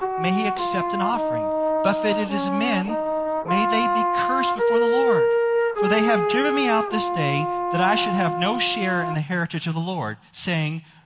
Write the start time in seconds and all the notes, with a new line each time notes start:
0.00 F#4
0.57 F4
1.14 D#4
2.28 C#4
2.88 D#4
3.47 F4
4.58 A#4
5.75 G#4
6.90 F4